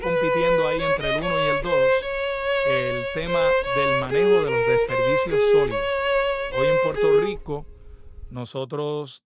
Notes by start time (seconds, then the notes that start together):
0.00 B4
0.78 C#5
1.00 D#5
1.22 C#5
1.64 C5
2.01 C#5
3.26 C5
3.64 C#5
4.09 G#4
4.46 A#4
4.88 C5
5.29 G#4
5.70 C#5
6.51 C5
6.95 G#4